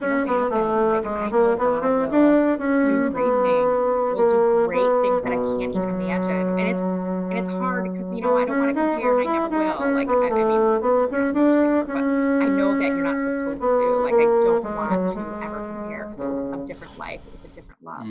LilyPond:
\new Staff \with { instrumentName = "bassoon" } { \time 4/4 \tempo 4 = 115 cis'8 b8 a4 gis8 ais8 b8 c'8 | d'4 cis'4 b2 | ais4 b4 b,4 fis4~ | fis2.~ fis8. b16~ |
b16 cis'8 dis'8 b8 e'8 dis'8 cis'8 b8 a16~ | a8. b8 cis'8 d'4 cis'4~ cis'16~ | cis'2 b4 ais4 | gis8 fis8 gis2 cis4 | }